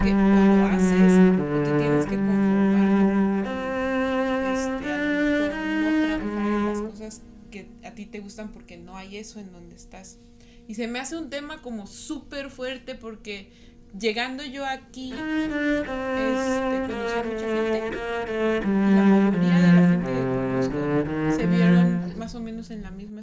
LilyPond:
\new Staff \with { instrumentName = "cello" } { \time 4/4 \tempo 4 = 87 g4 fis4 d4 g4~ | g4 c'2 d'4 | dis'4 gis4 ais2~ | ais1~ |
ais1~ | ais2 dis'8 d'8 c'4~ | c'8 ais8 a4 ais8 a8 g4 | f4 c4 d8 dis8 f4 | }